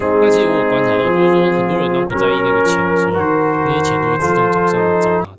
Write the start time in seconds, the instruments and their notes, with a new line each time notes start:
0.00 tuba G#3, trombone C4, horn D#4, trumpet G#4
1.03 tuba F3, horn F4
2.09 tuba F#3, trombone C#4, trumpet A#4, horn A#4
2.63 tuba F3
3.13 tuba D#3, trombone F#4, trumpet C5
4.20 tuba F3, trombone F4, horn A4
4.75 trombone D#4